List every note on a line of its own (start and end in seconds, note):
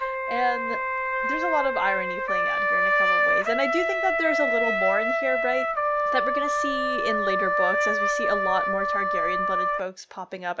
0.00 2.27 C5
2.27 3.42 D5
3.45 5.75 E5
5.75 9.79 D5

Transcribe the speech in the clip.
And there's a lot of irony playing out here in a couple ways. And I do think that there's a little more in here, right? That we're gonna see in later books as we see a lot more Targaryen blooded folks popping up.